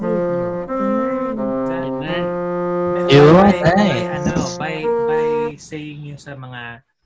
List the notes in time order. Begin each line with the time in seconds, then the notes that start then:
0.00 F3
0.67 C4
1.35 C3
2.05 F3
4.81 A#3